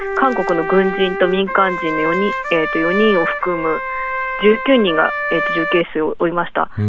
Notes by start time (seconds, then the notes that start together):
0.00 G4
1.47 C5
2.43 D5
3.41 C5
4.86 D5